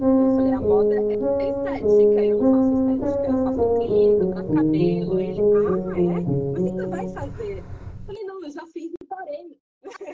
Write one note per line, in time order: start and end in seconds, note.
0.00 0.59 C4
0.61 1.20 G#3
1.20 1.79 C#4
1.81 2.39 G#3
2.39 2.98 C4
3.01 3.27 C#4
3.27 3.56 C4
3.57 3.87 A#3
3.88 4.18 G#3
4.18 4.48 F#3
4.49 4.77 D#3
4.77 5.07 F3
5.08 5.36 F#3
5.36 5.66 G#3
5.66 5.96 F#3
5.96 6.25 F3
6.26 6.56 C#3
6.56 7.15 F#3